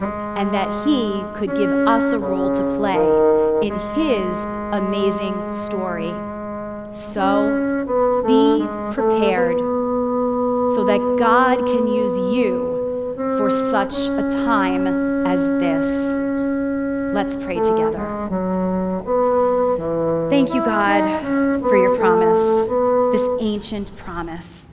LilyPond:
\new Staff \with { instrumentName = "bassoon" } { \time 4/4 \tempo 4 = 82 gis2 cis'4 cis4 | dis4 gis2.~ | gis4.~ gis16 cis'4 b8 a8 gis16~ | gis16 a8 b2.~ b16~ |
b2 c'4 cis'4~ | cis'1 | a8 gis8 fis4 b4 e4 | e'8 dis'8 cis'8 b8 a4 b4 | }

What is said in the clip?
and that He could give us a role to play in His amazing story. So Be prepared so that God can use you for such a time as this. Let's pray together. Thank you, God, for your promise, this ancient promise